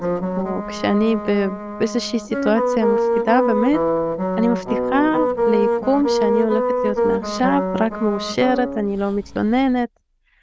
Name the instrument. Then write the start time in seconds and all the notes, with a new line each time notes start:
bassoon
0.00 F3
0.20 F#3
0.43 G#3
2.28 C#4
2.54 B3
2.80 A#3
3.24 B3
3.71 E3
4.17 F#3
4.64 B2
5.10 B3
5.36 A#3
5.80 G#3
6.02 A#3
6.47 B3
6.95 A#3
7.21 G#3
7.41 F#3
7.89 G#3
8.37 C#3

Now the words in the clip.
או כשאני באיזושהי סיטואציה מפחידה, באמת, אני מבטיחה ליקום שאני הולכת להיות מעכשיו רק מאושרת, אני לא מתלוננת,